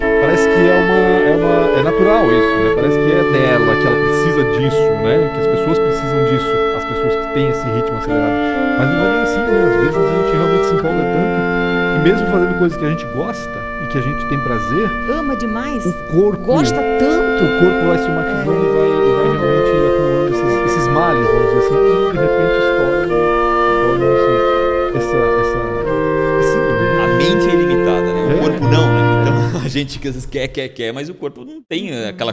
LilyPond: <<
  \new Staff \with { instrumentName = "oboe" } { \time 4/4 \tempo 4 = 65 a'4. b'8 cis''4 d''4~ | d''4 e''2.~ | e''8. f''2 e''4 f''16~ | f''4.~ f''16 d''2~ d''16~ |
d''2 f''2 | dis''2 d''4. dis''8 | f''4 d''4 dis''4 d''4 | c''2. ais'4 | }
  \new Staff \with { instrumentName = "horn" } { \time 4/4 e'4 fis'8 gis'8 a'2~ | a'1~ | a'4.~ a'16 ais'2 a'16~ | a'4.~ a'16 f'2~ f'16~ |
f'1 | ais'4 c''4 ais'2 | c''4 ais'4 c''4 ais'4~ | ais'2 a'4 f'4 | }
  \new Staff \with { instrumentName = "viola" } { \time 4/4 cis'4 d'4 e'4 fis'4~ | fis'4 cis'2.~ | cis'8. d'4. f'8 g'4 c'16~ | c'4.~ c'16 ais2~ ais16~ |
ais2 c'2 | g'4 f'2 g'4 | f'1 | g'4 f'4. dis'8 d'4 | }
  \new Staff \with { instrumentName = "tuba" } { \time 4/4 a2. d4~ | d4 a2.~ | a8. d'8 c'8 ais8 a8 g4 f16~ | f4.~ f16 ais2~ ais16~ |
ais2 a2 | g4 a4 ais4 a8 g8 | a4 ais4 a4 ais4 | dis4 f2 ais,4 | }
>>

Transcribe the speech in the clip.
parece que é uma é uma é natural isso, né? Parece que é dela, que ela precisa disso, né? Que as pessoas precisam disso, as pessoas que têm esse ritmo acelerado. Mas não é bem assim, né? Às vezes a gente realmente se empolga tanto que mesmo fazendo coisas que a gente gosta e que a gente tem prazer, Ama demais, o corpo gosta tanto. o corpo vai somatizando É. e vai, e vai Aham. realmente acumulando essas- É esses males, vamos dizer assim, que de repente estouram e, e formam esse, essa, essa, essa síndrome, né? A mente é ilimitada, né? O É. corpo não, né? Então a gente que às vezes quer, quer, quer, mas o corpo não tem eh, aquela